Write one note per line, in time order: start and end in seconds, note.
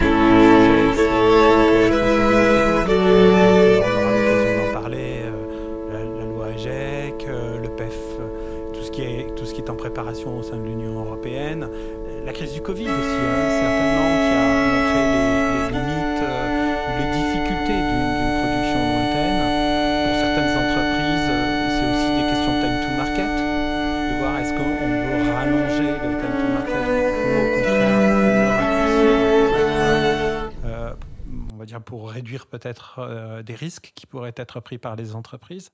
0.00 0.92 A2
0.00 0.96 C#4
0.00 0.94 E4
0.00 0.95 A4
0.95 1.89 A3
0.95 2.86 E4
0.95 1.90 A4
0.95 1.90 C#5
1.89 2.85 G#3
1.89 2.85 B4
1.89 2.87 E5
2.85 3.80 F#3
2.85 3.81 F#4
2.85 3.81 A4
2.85 4.76 D5
3.81 4.73 G#3
3.81 12.85 E4
3.81 4.76 B4
4.73 15.69 A3
4.73 26.67 A4
4.73 12.86 C#5
12.85 15.71 C#4
12.85 15.71 E5
15.72 28.57 D4
15.72 17.60 D4
15.72 27.63 F#5
17.60 24.74 D3
24.75 26.18 D4
26.20 26.66 C#4
26.66 27.13 B3
26.66 28.57 B4
27.14 27.61 A3
27.63 28.58 G3
27.63 29.52 E5
28.57 29.51 A3
28.57 29.52 C#4
28.57 30.50 A4
29.51 30.47 D3
29.51 30.48 A3
29.51 30.47 F#5